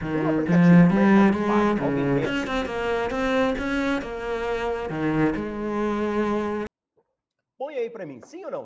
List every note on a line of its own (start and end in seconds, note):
0.01 0.46 D#3
0.48 0.90 F3
0.90 1.33 G3
1.33 1.77 G#3
1.78 2.23 C#3
2.24 2.46 C#4
2.46 2.65 C4
2.65 3.10 A#3
3.10 3.54 C4
3.58 4.01 C#4
4.01 4.89 A#3
4.89 5.34 D#3
5.35 6.67 G#3